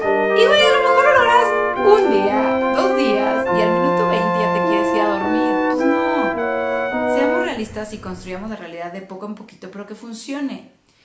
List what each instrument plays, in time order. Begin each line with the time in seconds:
0.00 tuba G3, trombone D4, horn A#4, trumpet D#5
0.29 trombone G4
0.57 tuba A3, horn C5, trumpet F5
0.64 trombone F4
1.17 tuba A#3, horn A#4, trumpet D5
1.43 horn G#4
1.74 tuba B3, horn G4, trumpet G5
2.02 trombone D4
2.30 tuba C4, trombone E4, horn C5
2.61 trombone F4
2.89 trombone G4
3.18 trombone E4
3.45 tuba F3, trombone F4, trumpet A5
4.63 tuba E4
5.19 tuba D#4, trombone F#4, horn B4
5.78 trombone E4, tuba E4, trumpet G5
6.34 tuba A#3, horn C#5, trumpet F#5
6.90 tuba B3, trombone D#4, horn B4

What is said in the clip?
Y güey, a lo mejor lo logras un día, dos días y al minuto 20 ya te quieres ir a dormir. Pues no. Seamos realistas y construyamos la realidad de poco en poquito, pero que funcione.